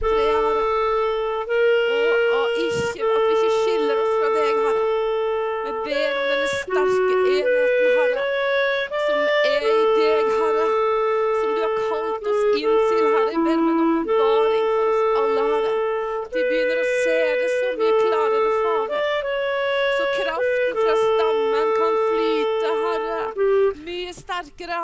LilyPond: \new Staff \with { instrumentName = "clarinet" } { \time 4/4 \tempo 4 = 81 a'2 ais'2 | a'1 | cis''4 fis'4 b'4 cis''4 | d''4 a'2.~ |
a'8 gis'8 a'4 e'4 a'4~ | a'2 b'2 | a'4. d''8 cis''4. b'8 | a'2.~ a'8 g'8 | }